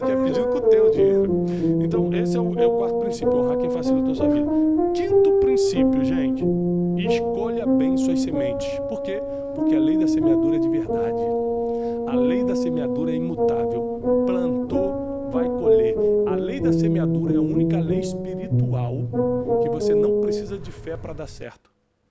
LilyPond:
\new Staff \with { instrumentName = "tuba" } { \time 4/4 \tempo 4 = 94 c'8 b8 a8 g8 f8 e8 f4 | ais4 b4 c'8 d'8 dis'8 f'8 | g'4 c'4 f4 ais4 | c'4 cis'2 dis'4 |
e'4 ais2 b4~ | b4 ais4 b4 cis'4 | b8 a8 gis8 fis8 e4 dis8 e8 | fis4 b,4 b8 ais8 gis4 | }